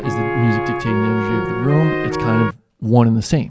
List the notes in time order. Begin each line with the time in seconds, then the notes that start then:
0.00 C#3 F4 G#4 C#5
0.84 F#3 F#4 A#4
1.29 F3
1.67 D#3 C5 D#5
2.10 A#4 C#5